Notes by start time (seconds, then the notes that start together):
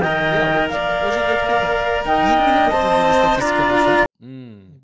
0.00 D#3 A#4 D#5 G5
0.68 A#3 D5 F5
2.05 D#4 D#5 G5
2.37 D4
2.70 C4 C5 A5
3.38 D4 F4 D5 A#5